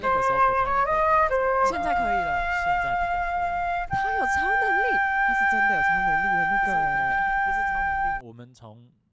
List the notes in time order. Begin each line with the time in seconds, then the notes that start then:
0.02 C5
0.65 C#5
0.85 D#5
1.29 C5
1.71 F5
3.89 G5